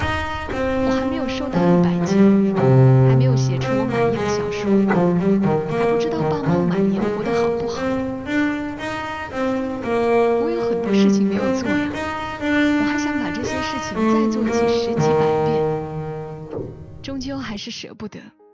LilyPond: \new Staff \with { instrumentName = "double bass" } { \time 4/4 \tempo 4 = 116 dis'4 c'2 f4 | g4 c2 c'8 ais8 | gis4 g8 f8 g8 dis8 ais4 | dis8 f8 g8 gis8 ais4 c'4 |
d'4 dis'4 c'4 ais4~ | ais4 g4 c'8 d'8 dis'4 | d'2 dis'4 a4 | ais4 dis2. | }